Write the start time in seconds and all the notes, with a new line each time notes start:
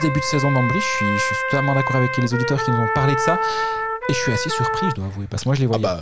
0.00 C5
2.31 A#4
2.57 A4
4.01 B4
4.49 A4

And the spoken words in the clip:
début de saison d'Ambry. Je suis, je suis totalement d'accord avec les auditeurs qui nous ont parlé de ça. Et je suis assez surpris, je dois avouer, parce que moi, je les voyais bah.